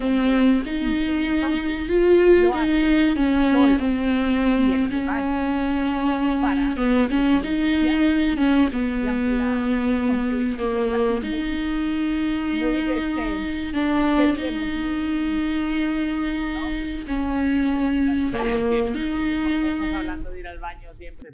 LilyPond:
\new Staff \with { instrumentName = "viola" } { \time 4/4 \tempo 4 = 95 c'4 dis'2 f'4 | dis'4 cis'4 c'4.~ c'16 cis'16~ | cis'2~ cis'8. b8 cis'8 dis'16~ | dis'4~ dis'16 cis'8 b2~ b16~ |
b8. ais4 dis'2~ dis'16~ | dis'4.~ dis'16 d'4 dis'4~ dis'16~ | dis'2. cis'4~ | cis'4 ais4 dis'2 | }